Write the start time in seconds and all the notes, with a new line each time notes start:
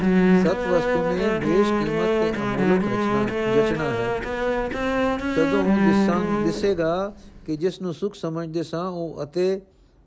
0.00 F#3
0.46 B3
1.17 A3
1.43 G#3
1.86 A3
2.35 G#3
2.58 F#3
2.80 G#3
3.29 A3
3.75 A#3
4.23 B3
4.73 C4
5.19 C#4
5.65 G3
6.14 G#3